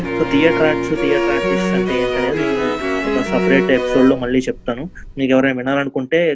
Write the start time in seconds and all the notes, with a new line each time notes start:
0.00 A#2 C#4 F4 A#4
0.93 A#3 F4 A#4 C#5
1.41 F#3 F#4
1.85 B3 B4 D#5
2.10 A#4
2.32 C#4 E4 G#4 E5
2.55 B3 D#4
2.79 A#3 C#4 F#4
3.02 G#3 G#4
3.24 F#3 F#4 A#4
3.70 B3 B4 D#5